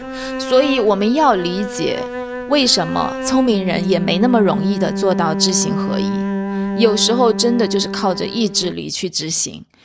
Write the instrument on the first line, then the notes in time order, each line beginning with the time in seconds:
cello
0.00 C4
0.87 B3
2.64 C4
3.49 G3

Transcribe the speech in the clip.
所以，我们要理解。为什么聪明人也没那么容易的做到知行合一？有时候真的就是靠着意志力去执行，